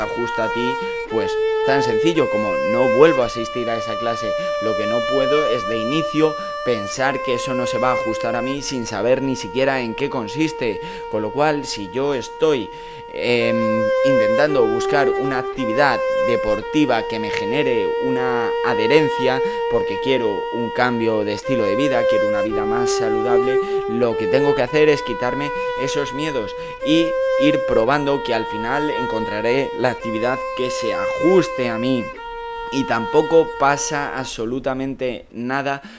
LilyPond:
\new Staff \with { instrumentName = "violin" } { \time 4/4 \tempo 4 = 56 ais'4 a'4 c''4 d''4~ | d''2~ d''8 c''4. | ais'1~ | ais'8 c''4 g'4 c''4 ais'8~ |
ais'1 | c''4 g'4. a'8 b'4~ | b'4 c''4 ais'2 | c''2 ais'2 | }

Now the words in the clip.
ajusta a ti pues tan sencillo como no vuelvo a asistir a esa clase. Lo que no puedo es de inicio pensar que eso no se va a ajustar a mí sin saber ni siquiera en qué consiste. Con lo cual, si yo estoy Em, intentando buscar una actividad deportiva que me genere una adherencia, porque quiero un cambio de estilo de vida, quiero una vida más saludable, lo que tengo que hacer es quitarme esos miedos y ir probando que al final encontraré la actividad que se ajuste a mí. Y tampoco pasa absolutamente nada